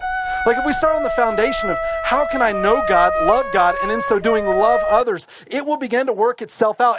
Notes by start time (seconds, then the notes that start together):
0.00 F#5
0.84 E5
2.50 D#5
3.32 C#5
4.21 D#5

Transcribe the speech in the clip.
Like if we start on the foundation of how can I know God, love God, and in so doing love others, it will begin to work itself out.